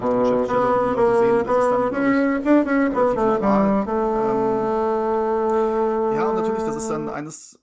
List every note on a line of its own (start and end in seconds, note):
0.00 0.47 B2
0.47 0.96 B3
0.96 1.44 A#3
1.46 1.91 B3
1.91 2.39 C#4
2.44 2.65 D4
2.65 2.89 C#4
2.94 3.15 B3
3.15 3.39 A3
3.40 3.85 G3
3.85 7.12 A3